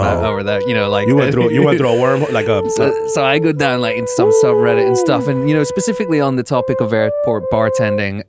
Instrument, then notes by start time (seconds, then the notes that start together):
horn
0.02 G#4
0.20 A#4
0.44 B4
1.34 A#4
1.80 B4
2.23 A4
3.56 B4
6.50 C5
6.96 D5
7.39 C5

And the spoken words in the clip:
about over there. You know, like You went through, you went through a worm, like a. So, so I go down like in some subreddit and stuff, and you know specifically on the topic of airport bartending.